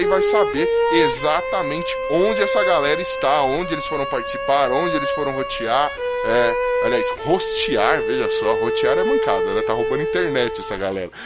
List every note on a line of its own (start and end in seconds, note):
0.00 0.56 G#4
0.56 1.16 A#4
1.17 3.57 C5
3.58 5.97 C#5
5.97 7.17 B4
7.17 10.77 A4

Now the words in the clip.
e vai saber exatamente onde essa galera está, onde eles foram participar, onde eles foram rotear, é, aliás, rostear, veja só, rotear é mancada, né? Tá roubando internet essa galera.